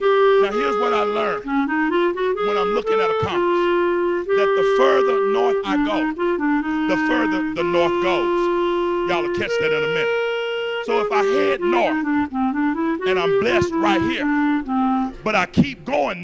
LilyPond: \new Staff \with { instrumentName = "clarinet" } { \time 4/4 \tempo 4 = 127 g'4 gis'2 cis'8 dis'8 | f'8 fis'8 gis'4 a'4 f'4~ | f'4 g'2. | d'8 dis'8 f'8 d'8 dis'2 |
f'1 | ais'2. gis'8 g'8~ | g'8 f'8 dis'8 d'8 c'8 d'8 e'8 fis'8 | g'8 f'8 e'4 d'4 c'4 | }